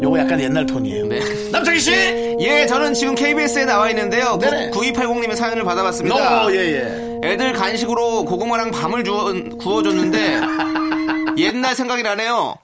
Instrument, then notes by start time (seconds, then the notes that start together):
tuba
0.00 C4
0.89 G#3
1.86 A#3
9.69 D#4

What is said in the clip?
요거, 요거 약간 옛날 톤이에요. 네. 남창희 씨! 예, 저는 지금 KBS에 나와 있는데요. 네네. 9280님의 사연을 받아봤습니다. 어, 예, 예. 애들 간식으로 고구마랑 밤을 주워, 구워줬는데 옛날 생각이 나네요.